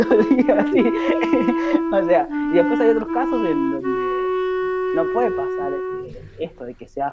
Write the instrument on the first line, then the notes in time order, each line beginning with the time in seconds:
clarinet
0.00 E4
0.37 D4
0.75 E4
2.27 D4
3.04 E4
3.80 F#4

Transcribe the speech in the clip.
todo el día así. o sea, y después hay otros casos en donde no puede pasar eh, esto de que sea